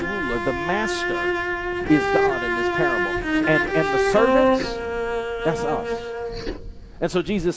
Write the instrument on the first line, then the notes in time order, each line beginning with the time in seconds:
cello
0.00 F4
1.87 G4
2.29 F4
3.22 D#4
3.43 F4
3.67 G4
4.14 C4
4.62 A#3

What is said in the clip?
ruler, the master, is God in this parable. And, and the servants, that's us. And so Jesus